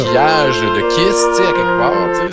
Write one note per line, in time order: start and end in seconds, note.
0.00 0.79 A3
0.00 2.28 F4
0.00 1.14 C5
0.00 0.79 C5
0.79 1.55 A#3
0.79 1.53 D5
1.17 1.91 A#4
1.53 2.28 F3
1.53 2.28 C5
1.91 2.28 A4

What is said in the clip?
maquillages de Kiss, tu sais, à quelque part, tu sais.